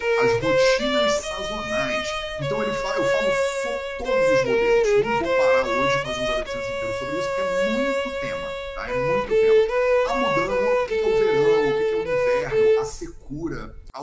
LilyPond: \new Staff \with { instrumentName = "violin" } { \time 4/4 \tempo 4 = 149 ais'4 c''4 d''4 dis''4~ | dis''2 cis''2~ | cis''2 c''4 ais'4 | gis'8 ais'8 c''4 cis''4 dis''4 |
cis''1~ | cis''2 b'4 a'4 | b'4 cis''4 b'4 a'4~ | a'2 b'4 a'4 | }